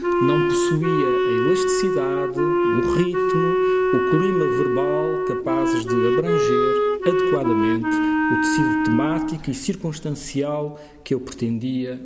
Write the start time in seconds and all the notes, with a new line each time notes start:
0.00 F4
0.79 F#4
2.33 F4
3.10 F#4
5.43 E4
5.84 F#4
6.23 G#4
6.98 F#4
7.40 E4
7.79 D#4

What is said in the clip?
não possuía a elasticidade, o ritmo, o clima verbal capazes de abranger adequadamente o tecido temático e circunstancial que eu pretendia